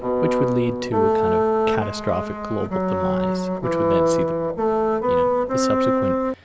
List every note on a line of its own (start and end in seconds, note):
0.00 0.91 B2
0.91 1.78 A3
1.78 2.69 G#3
2.70 3.61 F#3
3.61 4.52 E3
4.57 5.00 A3
5.00 5.45 B3
5.48 6.34 C4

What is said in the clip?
which would lead to a kind of catastrophic global demise, which would then see the, you know, the subsequent